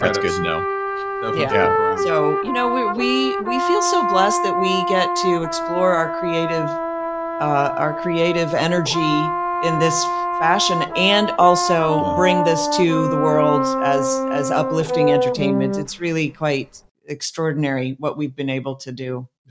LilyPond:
\new Staff \with { instrumentName = "trombone" } { \time 4/4 \tempo 4 = 121 g'2. a'4 | g'4 f'4 g'4 f'4~ | f'2. e'4~ | e'1~ |
e'2 f'2~ | f'2 e'4 f'8. e'16 | d'2 c'2~ | c'2 b4 g4 | }